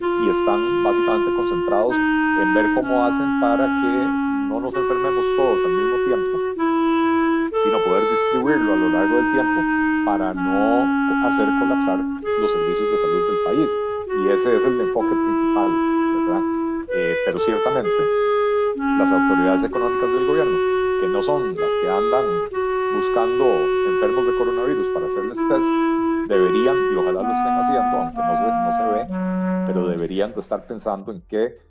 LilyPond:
\new Staff \with { instrumentName = "clarinet" } { \time 4/4 \tempo 4 = 64 f'2 dis'4 cis'4~ | cis'4 fis'2 e'4 | a'4 dis'2 cis'4~ | cis'4 gis'2 fis'4 |
e'2 b'8 a'8 gis'4 | cis'4 fis'2 gis'4 | fis'2. e'4 | fis'4 b4 ais4 fis4 | }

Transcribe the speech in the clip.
y están básicamente concentrados en ver cómo hacen para que no nos enfermemos todos al mismo tiempo, sino poder distribuirlo a lo largo del tiempo para no hacer colapsar los servicios de salud del país. Y ese es el enfoque principal, ¿verdad? Eh, pero ciertamente las autoridades económicas del gobierno, que no son las que andan buscando enfermos de coronavirus para hacerles tests, deberían, y ojalá lo estén haciendo, aunque no se, no se ve, pero deberían de estar pensando en qué